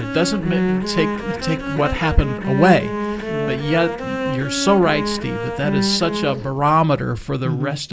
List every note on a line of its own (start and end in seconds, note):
0.00 0.40 C#4
0.44 0.81 F#3
0.81 1.19 G#3
1.19 1.39 A#3
1.40 1.60 C4
1.60 1.80 C#4
1.80 1.97 C4
1.97 2.17 A#3
2.21 2.41 G#3
2.43 2.79 G3
2.79 3.19 G#3
3.20 3.59 A3
3.59 3.99 A#3
3.99 4.39 C4
4.42 4.82 C#4
4.83 5.21 G#3
5.21 5.61 A#3
5.62 5.99 G3
5.99 6.39 G#3